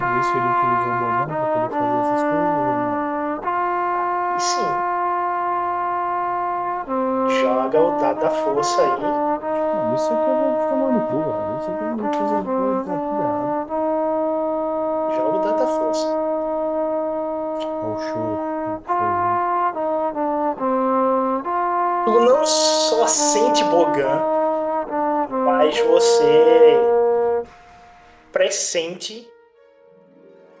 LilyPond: \new Staff \with { instrumentName = "trombone" } { \time 4/4 \tempo 4 = 70 f'4. dis'8 d'2 | f'1 | c'4 d'8 dis'8 f'8 d'8 dis'4~ | dis'2 d'8 c'8 d'4 |
dis'1~ | dis'2 f'4 dis'8 d'8 | c'4 f'4 dis'4 d'4 | dis'4 d'8 c'8 ais2 | }